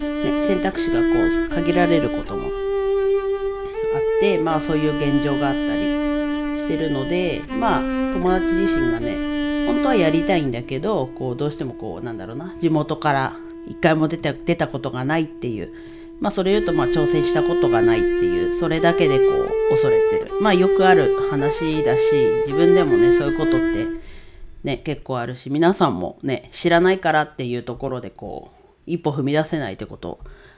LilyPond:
\new Staff \with { instrumentName = "viola" } { \time 4/4 \tempo 4 = 80 d'4 e'4 d'4 g'4~ | g'4 a'4 d'2~ | d'2 c'4 e'4 | d'2 e'2~ |
e'1~ | e'2 f'2~ | f'4 g'4 a'4 g'4~ | g'8 a'16 ais'16 a'4 g'8 f'8 e'4 | }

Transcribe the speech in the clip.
ね、選択肢がこう限られることもあってまあそういう現状があったりしてるのでまあ友達自身がね本当はやりたいんだけどこうどうしてもこうなんだろうな地元から一回も出た出たことがないっていうまあそれ言うとまあ挑戦したことがないっていうそれだけでこう恐れてる。まあよくある話だし自分でもねそういうことってね結構あるし皆さんもね知らないからっていうところでこう一歩踏み出せないってこと